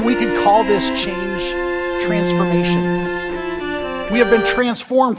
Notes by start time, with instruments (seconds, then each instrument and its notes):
0.00 cello D4, viola F4, violin A#4 A#5
0.52 viola C4, cello E4, violin C5
1.01 cello F4, viola F4, violin A5
2.06 cello F3
3.05 cello F4
3.35 cello E4
3.59 cello D4, violin D5
3.82 cello C4
4.08 cello A#3, viola G4, violin G5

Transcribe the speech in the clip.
we could call this change transformation. We have been transformed